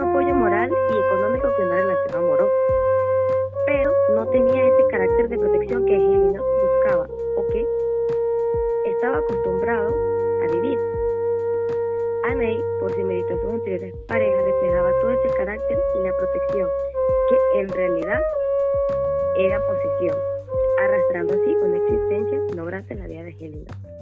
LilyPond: \new Staff \with { instrumentName = "horn" } { \time 4/4 \tempo 4 = 85 f'4 c''4 cis''4 c''4~ | c''4 cis''4 c''4 ais'8 gis'8 | g'4 c''4 ais'2~ | ais'1~ |
ais'1 | c''2 cis''2 | c''4 cis''8 dis''8 cis''2~ | cis''4 c''4 gis'2 | }